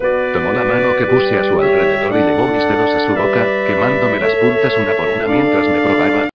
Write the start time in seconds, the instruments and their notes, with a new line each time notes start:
0.00 tuba B3, horn F#4, clarinet B4, trumpet D5
1.06 tuba G3, horn G4
1.59 clarinet C#5, trumpet E5
2.09 tuba D4, horn A4, clarinet D5, trumpet F#5
3.16 tuba G3, horn B4, trumpet E5
4.19 tuba A3, horn A4, clarinet C#5
5.24 tuba D4, clarinet D5, trumpet F5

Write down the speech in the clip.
Tomó la mano que puse a su alrededor y llevó mis dedos a su boca, quemándome las puntas una por una mientras me probaba,